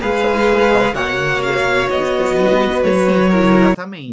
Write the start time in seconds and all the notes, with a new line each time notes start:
0.00 G#3 G#4 B4 F5
0.94 A#3 F#4 C#5 F#5
1.41 F5
1.89 B3 D#5
2.36 B4
2.83 F#3 C#5
3.29 E4 A#4